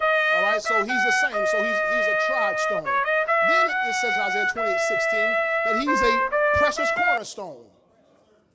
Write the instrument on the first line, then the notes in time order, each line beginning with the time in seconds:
trumpet
0.00 D#5
0.64 E5
0.88 F#5
1.32 D#5
2.84 C#5
3.04 D#5
3.27 E5
3.68 F#5
4.56 E5
5.86 C5
6.31 D5
6.76 E5
6.96 F5